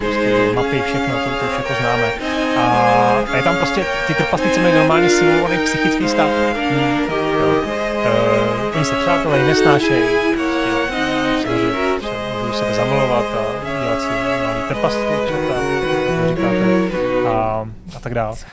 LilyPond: <<
  \new Staff \with { instrumentName = "violin" } { \time 4/4 \tempo 4 = 110 c''4 f''2 g''4 | gis''2 f''4 g''4 | gis''4 f''4 g''4 f''4~ | f''4 dis''2. |
e''4 fis''4 gis''4 fis''4~ | fis''4 e''4 dis''2~ | dis''4 e''2 dis''4 | fis''2 cis''4 b'4 | }
  \new Staff \with { instrumentName = "violin" } { \time 4/4 gis'2 cis''2 | dis''4 c''4 cis''2 | c''4 ais'2 c''4 | ais'2 c''2 |
cis''4 b'8 a'8 gis'4 cis''4 | dis''4 gis'8 ais'8 c''2~ | c''4 cis''2 b'4~ | b'8 ais'8 b'4 ais'4 fis'4 | }
  \new Staff \with { instrumentName = "viola" } { \time 4/4 dis'4 cis'4 gis'4 ais'4 | dis'4 gis'2 ais'4 | dis'4 f'4 dis'2 | d'4 g'4 gis'2~ |
gis'4 fis'4 e'2 | dis'4 e'8 fis'8 gis'2~ | gis'1 | fis'2 e'16 dis'16 e'8 dis'4 | }
  \new Staff \with { instrumentName = "cello" } { \time 4/4 gis4 cis'4. c'8 ais4 | c'4 gis4 cis'4 ais4 | c'4 d'4 dis'4 gis4 | ais4 dis4 gis2 |
cis'4 dis'4 e'4 ais4 | c'4 cis'4 gis2~ | gis4 cis'2 gis4 | dis8 cis8 dis8 e8 fis4 b,4 | }
>>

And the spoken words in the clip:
prostě že, mapy, všechno, to, to už jako známe. A, a je tam prostě, ty trpaslíci mají normálně simulovaný psychický stav. Hmm. Jo? Uh, oni se přátelé, nesnášejí, prostě mm, samozřejmě se můžou sebe zamilovat a udělat si malý trpasličata, jestli to takhle říkáte, a, a tak dále.